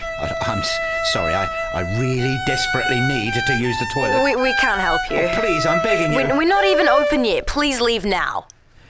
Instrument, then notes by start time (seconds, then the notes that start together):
violin
0.00 E5
2.17 F#5
3.25 G5
3.63 A5
4.37 G5
4.73 F#5
5.09 E5
6.55 D5